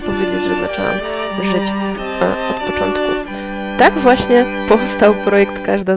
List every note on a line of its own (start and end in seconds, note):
0.00 0.65 D4
0.00 0.65 F4
0.00 1.95 D5
0.00 0.68 A5
0.65 0.97 A#3
0.65 2.59 G4
0.65 1.01 G5
0.99 1.30 A3
0.99 1.97 A#5
1.30 1.95 G3
1.97 2.61 C4
1.97 2.59 D#5
1.97 3.25 A5
2.59 3.25 D4
2.59 3.22 F#4
2.59 3.23 D5
3.22 5.83 G3
3.22 5.81 D4
3.22 5.83 B4
3.22 5.83 G5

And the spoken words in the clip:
powiedzieć, że zaczęłam żyć e, od początku. Tak właśnie powstał projekt Każda